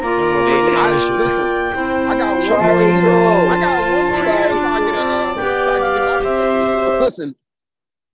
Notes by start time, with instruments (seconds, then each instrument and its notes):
0.00 double bass A#3, clarinet F4 A#5, viola D5
0.89 clarinet G5
1.72 double bass C4, clarinet E4, viola C5
2.58 double bass F3, clarinet F4 A5
3.66 double bass F4
4.12 double bass E4
4.49 double bass D4, viola D5
4.94 double bass C4
5.36 double bass B3, clarinet G4 G5
5.79 clarinet F5
6.23 double bass C4, viola C5, clarinet E5